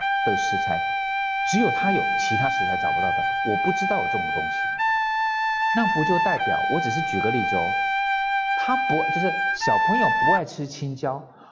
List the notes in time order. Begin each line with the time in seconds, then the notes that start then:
0.00 G5
4.78 A5
6.39 G5
9.60 A5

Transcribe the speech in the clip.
的食材，只有它有，其他食材找不到的，我不知道有这种东西。那不就代表，我只是举个例子哦，他不就是小朋友不爱吃青椒。